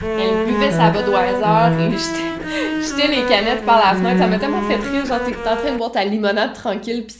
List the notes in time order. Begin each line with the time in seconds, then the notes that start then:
0.01 A3
0.48 G#3
0.70 E3
0.96 B3
1.44 E3
1.91 E4
2.43 D#4
2.89 C#4
3.13 B3
3.38 A3
3.62 G#3
3.90 F#3
4.37 G#3
4.83 C#4
5.09 B3
5.34 A#3